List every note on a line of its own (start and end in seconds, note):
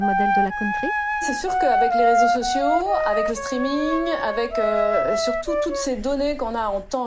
0.00 0.47 G5
0.49 1.43 G#5
1.45 1.90 F#5
1.90 2.37 F5
2.39 2.60 F#5
2.60 2.83 F5
2.85 3.32 D#5
3.34 4.49 C#5
4.49 5.44 E5
5.45 5.67 D5
5.67 5.91 C#5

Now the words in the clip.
modèle de la country? C'est sûr qu'avec les réseaux sociaux, avec le streaming, avec euh, surtout toutes ces données qu'on a en temps